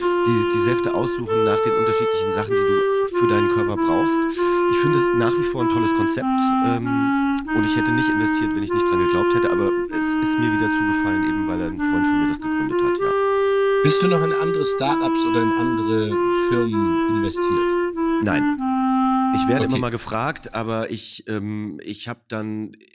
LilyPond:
\new Staff \with { instrumentName = "clarinet" } { \time 4/4 \tempo 4 = 97 f'2 a'2 | g'4 f'4 e'4 f'4~ | f'4 e'4 c'4 cis'4 | dis'2 f'2 |
dis'2. d'4 | dis'8 f'8 g'2. | e'2 f'4 e'4 | f'4 e'8 d'8 c'2 | }